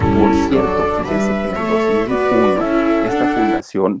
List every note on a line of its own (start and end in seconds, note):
0.00 0.52 G3
0.00 0.50 C#4
0.00 0.53 E4
0.00 0.50 A4
0.50 1.04 F#3
0.50 1.54 D4
0.50 1.03 A4
0.50 1.05 D5
1.03 1.55 G3
1.03 1.55 B4
1.03 2.09 E5
1.55 2.07 A3
1.55 2.06 A4
1.55 2.06 C#5
2.06 2.59 B3
2.06 2.56 F#4
2.06 2.58 B4
2.06 2.60 D5
2.56 3.10 C#4
2.56 3.08 E4
2.56 3.60 A4
2.56 3.07 E5
3.07 3.60 D4
3.07 3.35 D4
3.07 3.59 F#5
3.35 3.60 E4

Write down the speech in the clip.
por cierto, fíjense que en el 2001 esta fundación